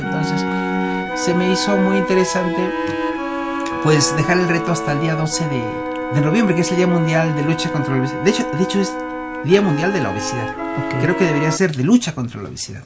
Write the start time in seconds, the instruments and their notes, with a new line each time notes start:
0.00 cello F#3, clarinet C#4, saxophone A#4, trumpet F#5
1.07 cello B3, clarinet D#4, saxophone B4
2.09 clarinet E4, cello E4, trumpet G#5
2.62 cello D#4
3.15 cello C#4, saxophone C#5
3.69 cello B3
4.22 cello A3, trumpet F#5
5.26 cello B3, clarinet D#4, saxophone B4
9.47 cello C4, saxophone G#4, trumpet G#5
10.54 cello C#4, clarinet E4, trumpet E5
11.05 saxophone A#4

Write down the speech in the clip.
Entonces se me hizo muy interesante pues dejar el reto hasta el día 12 de, noviembre, que es el Día Mundial de Lucha contra la Obesidad. De hecho, de hecho es Día Mundial de la Obesidad. Creo que debería ser de lucha contra la obesidad.